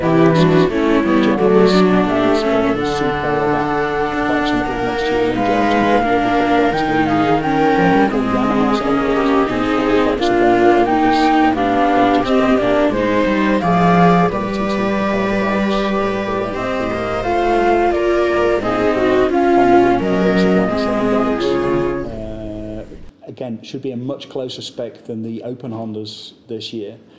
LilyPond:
<<
  \new Staff \with { instrumentName = "flute" } { \time 4/4 \tempo 4 = 87 b'4 cis''4 d''4 e''4 | fis''2.~ fis''8. f''16~ | f''4.~ f''16 g''8 f''8 g''4 dis''16~ | dis''2~ dis''8. f''4 g''16~ |
g''8. f''4 dis''8 d''8 c''4 f''16~ | f''8. d''2.~ d''16 | dis''4 f''4 d''4 dis''4 | f''4 dis''2 cis''4 | }
  \new Staff \with { instrumentName = "viola" } { \time 4/4 g'8 fis'8 e'4 fis'4 g'8 a'8~ | a'2~ a'8. ais'4 b'16~ | b'8. ais'4. gis'8 ais'4 gis'16~ | gis'4~ gis'16 g'8 gis'4 f'4 dis'16~ |
dis'8. g'2 c''4 d''16~ | d''8. b'2.~ b'16 | c''2 ais'4 gis'8 fis'8 | f'4 ais'4 gis'2 | }
  \new Staff \with { instrumentName = "viola" } { \time 4/4 e'8 d'8 cis'8 b8 a8 d'4 cis'8 | d'2.~ d'16 dis'8.~ | dis'8. d'4 dis'4 cis'4 c'16~ | c'8. cis'4 dis'4 ais4~ ais16~ |
ais8. d'4 c'8 d'8 dis'4 gis'16~ | gis'8. g'2.~ g'16~ | g'4 f'2 dis'4 | cis'2 c'4 f'4 | }
  \new Staff \with { instrumentName = "cello" } { \time 4/4 e4 a8 g8 fis4 a4 | d2 d'8. ais4 gis16~ | gis8. ais4 dis4. f16 g16 gis16~ | gis8. ais4 c'4 d'4 dis'16~ |
dis'8. b4 c'8 ais8 gis8 g8 f16~ | f8. g2.~ g16 | c'8 ais8 a4 ais4 c'4 | cis'4 fis4 gis4 cis4 | }
>>